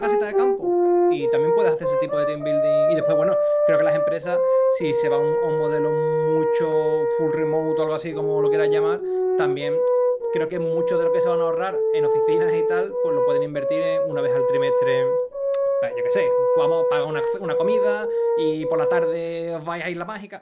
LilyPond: \new Staff \with { instrumentName = "horn" } { \time 4/4 \tempo 4 = 100 gis'8 g'8 f'4 ais'4 c''8 d''8 | dis''4 d''2 c''4 | ais'1~ | ais'4. gis'4. fis'4 |
b'4 ais'8 b'2 a'8~ | a'4. b'4 cis''4 b'8~ | b'4. cis''4 b'4.~ | b'8 ais'8 b'4 ais'4 b'4 | }